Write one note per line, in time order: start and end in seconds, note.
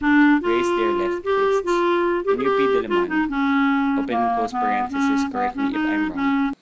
0.01 0.40 D4
0.40 1.22 F4
1.23 1.63 G4
1.63 2.24 F4
2.24 2.35 G4
2.37 2.83 G4
2.37 2.43 G#4
2.87 3.07 F4
3.07 3.27 D#4
3.28 4.08 C#4
4.08 4.49 A#3
4.50 4.89 B3
4.89 5.30 C#4
5.31 5.51 B3
5.54 5.70 C#4
5.70 6.11 D#4
6.12 6.53 C#4